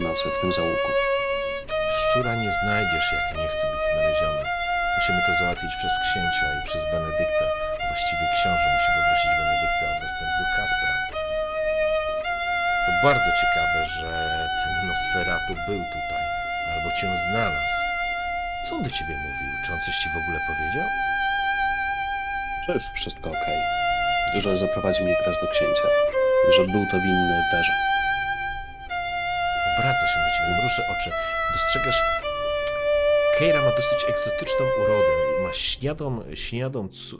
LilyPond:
\new Staff \with { instrumentName = "violin" } { \time 4/4 \tempo 4 = 54 cis''4. dis''8 f''4 dis''4 | f''4 fis''4 dis''4 f''4~ | f''4 fis''4 dis''4 f''4~ | f''8 fis''4. f''2~ |
f''4 g''2.~ | g''4 f''4 dis''4 d''8 c''8 | g''2 f''2 | e''4 d''2 c''4 | }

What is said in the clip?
nocy, w tym załuku. Szczura nie znajdziesz, jak nie chce być znaleziony. Musimy to załatwić przez księcia i przez Benedykta, a właściwie książę musi poprosić Benedykta o dostęp do Kaspra. To bardzo ciekawe, że ten Nosferatu był tutaj, albo cię znalazł. Co on do ciebie mówił? Czy on coś ci w ogóle powiedział? Że jest wszystko ok. Że zaprowadzi mnie teraz do księcia. Że był to winny Werze. Obraca się do ciebie, mruszy oczy. Dostrzegasz Keira ma dosyć egzotyczną urodę. Ma śniadą, śniadą